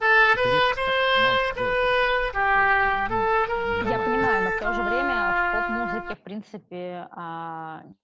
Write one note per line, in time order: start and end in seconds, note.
0.00 0.36 A4
0.36 0.74 B4
0.76 1.53 C5
1.56 2.33 B4
2.33 3.09 G4
3.09 3.48 A4
3.48 3.85 A#4
3.85 4.62 A4
4.63 6.14 F4